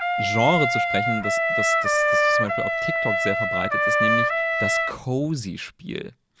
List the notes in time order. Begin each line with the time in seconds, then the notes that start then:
0.00 F5
1.23 E5
1.84 D5
2.48 E5
3.70 D5
4.29 E5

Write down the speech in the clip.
Genre zu sprechen, das, das, das, das zum Beispiel auf TikTok sehr verbreitet ist, nämlich das Cozy-Spiel.